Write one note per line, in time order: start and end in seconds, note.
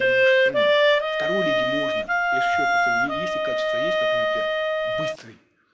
0.00 0.50 C5
0.53 1.01 D5
1.01 2.04 D#5
2.07 3.08 F5
3.08 5.15 D#5